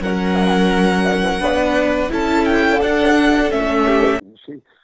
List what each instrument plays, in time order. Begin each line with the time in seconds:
0.00 cello F#3, viola C#4, violin A#4 F#5
1.39 cello B3, viola D4, violin B4
2.09 cello C#4, viola E4, violin A4 A5
2.45 violin G5
2.81 cello D4, viola D4, violin F#5
3.50 cello A3, viola C#4, violin E5
3.84 violin G4